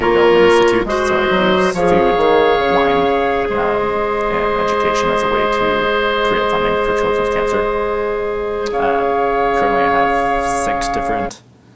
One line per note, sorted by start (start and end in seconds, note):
0.00 0.84 A#3
0.00 0.86 F4
0.00 0.85 A#4
0.00 0.85 C#5
0.84 1.28 G#3
0.84 1.73 F#4
0.84 1.74 C5
0.84 1.72 D#5
1.30 1.73 F#3
1.73 2.16 F3
1.73 11.29 G#4
1.73 3.48 C#5
1.73 3.47 F5
2.16 2.58 D#3
2.58 3.45 C#3
3.47 8.71 G#3
3.47 8.71 C5
3.47 8.68 D#5
8.71 11.29 C#3
8.71 11.29 C#5
8.71 11.29 F5